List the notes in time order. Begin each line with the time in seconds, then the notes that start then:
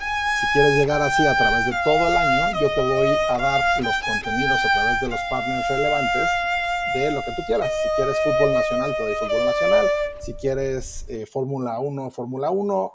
0.00 G#5
0.88 G5
1.71 F5
2.53 D#5
3.38 F5
3.83 G5
4.02 G#5
4.23 G5
5.10 F5
7.61 D#5
9.28 D5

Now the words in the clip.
si quieres llegar así a través de todo el año, yo te voy a dar los contenidos a través de los partners relevantes de lo que tú quieras. Si quieres fútbol nacional, te doy fútbol nacional. Si quieres eh, Fórmula 1, Fórmula 1.